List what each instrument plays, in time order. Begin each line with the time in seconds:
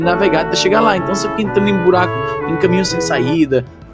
0.00 tuba F#3, trombone A3, horn C#4, trumpet F#4
0.23 tuba E3
0.47 tuba D3, horn D4
0.72 trombone B3, trumpet G#4
0.94 tuba C#3, trombone C#4, horn E4, trumpet A4
1.43 tuba B2, trombone D4, horn F#4, trumpet B4
1.69 horn G#4
1.90 tuba A2, trombone E4, horn A4, trumpet C#5
2.14 tuba C#3
2.38 tuba D3, trombone F#4, trumpet B4
2.63 tuba B2, trombone D4
2.87 tuba E3, trombone B3, horn G#4
3.10 trombone C#4
3.25 trombone D4